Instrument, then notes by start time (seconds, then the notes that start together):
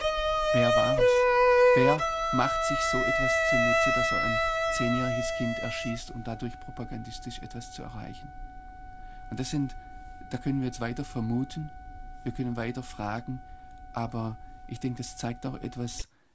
violin
0.00 D#5
0.98 B4
1.99 E5
5.98 F#5